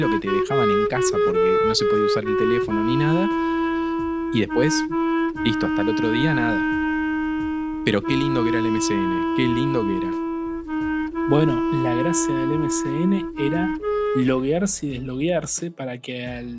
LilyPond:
\new Staff \with { instrumentName = "clarinet" } { \time 4/4 \tempo 4 = 135 e'8 fis'8 gis'4 fis'8 gis'8 a'4 | gis'4 fis'4 e'2~ | e'2 dis'4 e'4 | dis'1~ |
dis'2 e'2~ | e'1 | dis'4 e'2.~ | e'2 dis'4 gis'4 | }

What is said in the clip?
lo que te dejaban en casa porque no se podía usar el teléfono ni nada. Y después, listo, hasta el otro día nada. Pero qué lindo que era el MCN, qué lindo que era. Bueno, la gracia del MCN era loguearse y desloguearse para que a